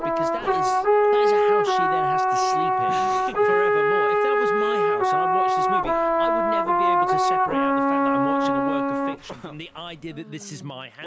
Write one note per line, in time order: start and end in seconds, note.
0.00 0.42 E4
0.45 0.84 F#4
0.84 1.67 G#4
1.67 3.33 F#4
3.35 5.00 G#4
5.00 5.83 F#4
5.86 6.66 E4
6.66 7.07 F4
7.07 7.49 F#4
7.50 9.17 C#4